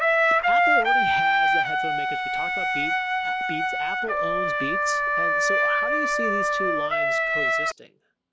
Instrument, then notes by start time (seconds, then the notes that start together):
trumpet
0.00 E5
0.43 F5
0.84 G5
1.64 F#5
4.08 D5
6.90 E5